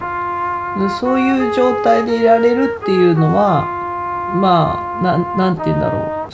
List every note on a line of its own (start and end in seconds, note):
0.00 1.03 F4
1.03 1.38 F#4
1.39 2.07 G#4
2.07 2.77 A#4
2.81 3.16 G#4
3.16 3.46 F#4
3.46 5.56 F4
5.58 6.28 D#4